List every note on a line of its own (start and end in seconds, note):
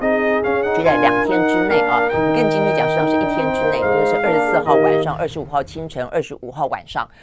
0.00 0.42 C4
0.00 0.43 D#4
0.00 0.85 G#4
0.00 0.42 D#5
0.43 0.64 C#4
0.43 0.87 C#4
0.43 0.62 F5
0.62 0.84 D#4
0.62 0.84 F#5
0.84 1.25 D4
0.84 1.26 F4
0.84 3.36 A#4
0.84 1.26 G#5
1.25 1.67 D#4
1.25 1.68 D#4
1.25 1.69 F#5
1.68 2.11 A#3
1.68 2.11 D4
1.68 2.09 F5
2.09 2.98 D#3
2.09 4.23 D#4
2.09 3.78 G5
2.98 3.19 D#4
3.21 3.37 D4
3.36 3.59 C4
3.36 4.20 C5
3.60 3.82 A#3
3.81 4.24 G#3
3.81 4.65 F5
4.23 4.66 A#3
4.23 4.65 D4
4.23 4.44 A#4
4.44 4.65 G#4
4.65 5.08 D#3
4.65 5.07 A#3
4.65 5.08 G4
4.65 5.07 D#5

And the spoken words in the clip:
就在两天之内啊，你更精确讲，实际上是一天之内哦，因为是二十四号晚上、二十五号清晨、二十五号晚上